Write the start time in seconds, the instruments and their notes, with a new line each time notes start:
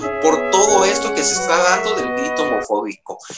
0.00 tuba C#4, trombone G#4, horn C#5, trumpet E5
0.30 tuba B3
0.65 tuba A#3, trombone C#4, trumpet F#5
1.00 tuba G#3
1.32 tuba F#3, trombone F#4, horn B4
1.66 horn A#4, trumpet E5
1.97 tuba B3, horn B4, trumpet D#5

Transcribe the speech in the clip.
por todo esto que se está dando del grito homofóbico.